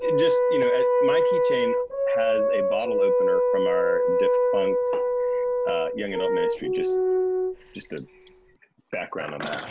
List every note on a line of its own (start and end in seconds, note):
0.00 1.87 B4
1.90 2.83 C#5
2.83 6.11 B4
6.11 6.58 A#4
6.62 7.56 F#4